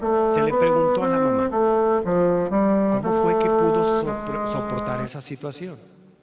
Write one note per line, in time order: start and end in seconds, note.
0.00 0.49 A3
0.49 0.99 B3
0.99 1.50 C4
1.50 2.01 A3
2.04 2.50 F3
2.50 3.00 G3
3.02 4.04 A3
4.05 5.07 G#3